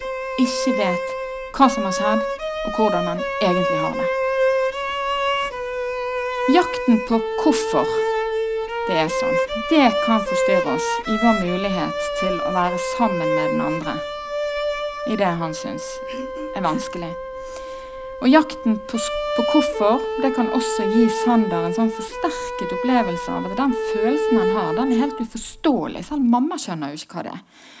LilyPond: \new Staff \with { instrumentName = "violin" } { \time 4/4 \tempo 4 = 76 c''2 cis''4 dis''4 | cis''4 c''4 cis''4 b'4~ | b'4 a'2 ais'8 c''8 | d''4 c''8 ais'8 e''8 d''4. |
c''4. d''2 c''8~ | c''1 | d''4 a'2. | b'2 a'2 | }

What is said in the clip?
ikke vet hva som har skjedd, og hvordan han egentlig har det? Jakten på hvorfor det er sånn, det kan forstyrre oss i vår mulighet til å være sammen med den andre i det han syns er vanskelig. Og jakten på, på, hvorfor det kan også gi Sander en sånn forsterket opplevelse av at den følelsen han har, den er helt uforståelig. Selv mamma skjønner jo ikke hva det er.